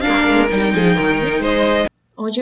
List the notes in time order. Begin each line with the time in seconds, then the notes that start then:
0.00 D4 A#4 F5
0.07 A#3
0.28 G#3
0.48 G3 D#4 G5
0.74 F3 G#4
0.96 D#3 A#4
1.39 G#3 C5 D#5